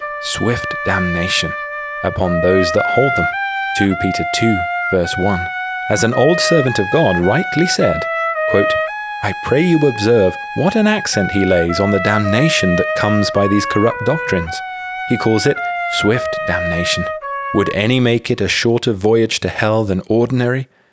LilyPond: \new Staff \with { instrumentName = "trumpet" } { \time 4/4 \tempo 4 = 108 d''1 | dis''4 f''4 g''4 f''4~ | f''4 fis''2 dis''4 | gis''4 fis''4 e''4 dis''4 |
gis''1 | fis''4 e''4 dis''2 | cis''4 b'4 fis''2 | f''4 dis''2 cis''4 | }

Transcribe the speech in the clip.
swift damnation upon those that hold them. 2 Peter 2 verse 1. As an old servant of God rightly said, quote, I pray you observe what an accent he lays on the damnation that comes by these corrupt doctrines. He calls it swift damnation. Would any make it a shorter voyage to hell than ordinary?